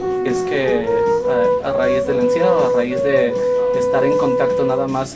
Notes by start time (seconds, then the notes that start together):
0.00 F#4
0.63 G#4
0.83 A#4
1.21 B4
1.64 C#5
2.05 B4
2.87 C#5
3.27 B4